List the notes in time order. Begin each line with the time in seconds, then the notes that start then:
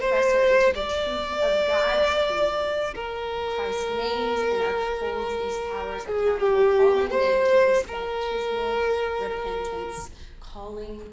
0.00 C5
0.75 D5
2.95 A#4
6.05 G#4
6.40 G4
7.10 C5
7.87 A#4